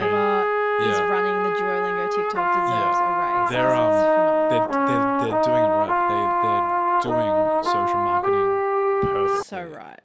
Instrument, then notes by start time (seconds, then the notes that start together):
trombone
0.00 G#4
2.35 F4
3.53 D#4
4.68 C#4
5.31 D#4
5.88 F4
7.08 D#4
7.64 F4
8.23 G4